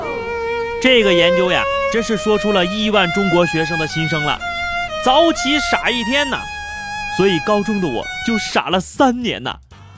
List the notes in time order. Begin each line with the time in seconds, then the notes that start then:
0.01 A#4
0.99 C5
1.47 C#5
1.95 D#5
2.93 F5
3.41 G#5
3.89 F#5
4.40 F5
4.88 D#5
5.35 F5
5.85 A#5
6.33 G#5
8.01 F#5